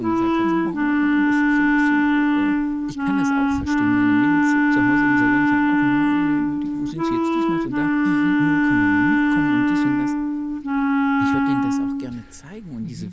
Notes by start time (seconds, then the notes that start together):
0.00 E4
0.73 D4
2.94 C#4
3.64 D4
6.95 E4
7.69 D4
10.62 C#4